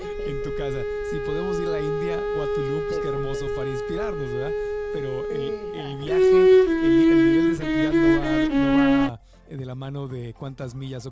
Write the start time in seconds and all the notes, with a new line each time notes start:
0.00 G#4
6.08 F#4
6.66 E4
7.61 D#4
7.91 E4
8.22 D#4
8.50 C#4